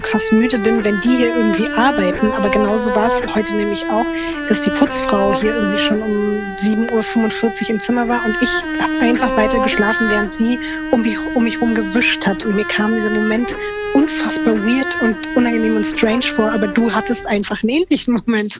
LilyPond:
\new Staff \with { instrumentName = "cello" } { \time 4/4 \tempo 4 = 111 a'4 g'8 f'8 e'4 d'4 | c'4 b4 e'2 | d'4 c'4 d'4 g'4~ | g'2. f'4 |
dis'4 c'4 f'4 dis'4~ | dis'2. f'4~ | f'8. g'16 gis'4 dis'4 f'4 | dis'4. d'16 c'16 d'4 g'4 | }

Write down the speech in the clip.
krass müde bin, wenn die hier irgendwie arbeiten. Aber genauso war es heute nämlich auch, dass die Putzfrau hier irgendwie schon um 7.45 Uhr im Zimmer war und ich habe einfach weiter geschlafen, während sie um mich, um mich rum gewischt hat. Und mir kam dieser Moment unfassbar weird und unangenehm und strange vor, aber du hattest einfach einen ähnlichen Moment